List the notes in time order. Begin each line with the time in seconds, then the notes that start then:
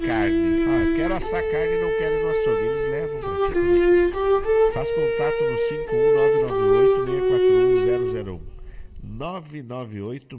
0.00 E4
1.22 A4
3.22 G4
3.53 F4
4.13 G4
4.44 A4
4.72 A#4
5.87 A4
6.48 G4
7.06 F#4